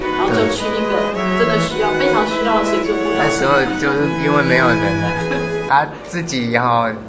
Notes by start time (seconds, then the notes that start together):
0.00 B3 D#4 F#4 B4
0.26 A#3 C#5
0.55 G#3 G#4 B4 D#5
1.14 F#3 C#5 E5
1.43 E3
1.69 D#3 F#4 B4 F#5
2.29 G#3 E4 E5
2.83 A3 C#5 F#5
3.43 B3 D#4 B4
3.99 E3 E4 G#5
5.15 G#4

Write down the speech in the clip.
然后就去一个。真的需要，非常需要协助布道。那时候就是因为没有人了，啊，自己然后